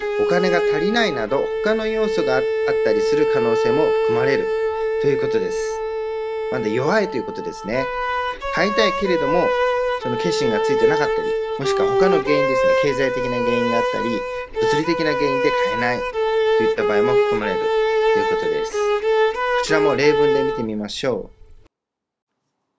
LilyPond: \new Staff \with { instrumentName = "violin" } { \time 4/4 \tempo 4 = 93 gis'2 a'2~ | a'1~ | a'1 | b'4 cis''4 b'4. a'8~ |
a'2 g'4 c''4 | b'2~ b'8 a'8 b'4~ | b'4 a'4 gis'4 a'4~ | a'4 gis'8 a'8 b'8 gis'8 a'4 | }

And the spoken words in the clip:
お金が足りないなど他の要素があったりする可能性も含まれるということです。まだ弱いということですね。買いたいけれども、その決心がついてなかったり、もしくは他の原因ですね、経済的な原因があったり、物理的な原因で買えないといった場合も含まれるということです。こちらも例文で見てみましょう